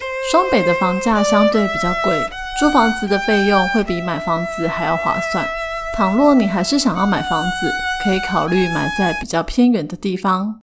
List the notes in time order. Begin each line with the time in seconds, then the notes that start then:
0.00 C5
1.15 D5
1.53 E5
2.31 F#5
3.07 G5
3.86 E5
6.94 F#5
8.47 G#5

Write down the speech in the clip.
双北的房价相对比较贵，租房子的费用会比买房子还要划算。倘若你还是想要买房子，可以考虑买在比较偏远的地方，